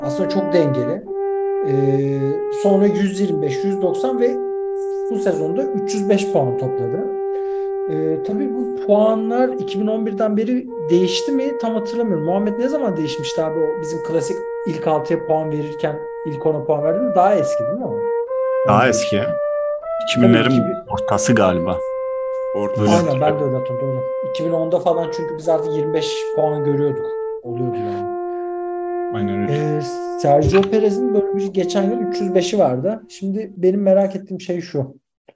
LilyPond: \new Staff \with { instrumentName = "horn" } { \time 4/4 \tempo 4 = 59 d'4 g'4 gis'4 g'4~ | g'1~ | g'2~ g'8 ais'4.~ | ais'1~ |
ais'8 d''4 ais'8 c''8 d''4 e''8~ | e''8 c''2.~ c''8~ | c''8 ais'8 a'2 f'4~ | f'2 g'4 f'4 | }